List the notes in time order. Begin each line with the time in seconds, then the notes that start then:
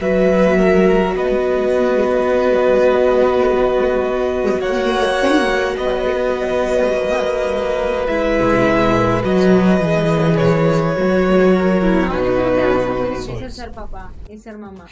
0.00 F#3 F#4 B4 E5
0.57 A#4
1.14 B3 B4 D#5
4.60 A#3 C#5 F#5
5.76 B3 B4 D#5
6.92 A#3
8.06 G#3 E4 E5
9.21 F#3 F#4 D#5
9.80 E3 G#4
10.36 C#5
10.95 F#3 F#4
11.53 A#4
11.81 E4
12.09 B2 D#4 F#4 B4